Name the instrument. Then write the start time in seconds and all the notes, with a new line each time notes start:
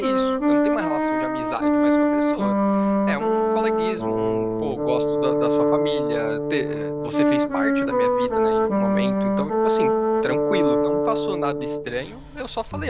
bassoon
0.00 C4
0.39 D4
0.78 D#4
1.60 D4
2.38 G3
3.18 A3
3.97 A2
4.74 D3
7.11 D4
7.48 C#4
7.88 B3
8.29 A3
8.68 G3
9.47 A3
10.24 D3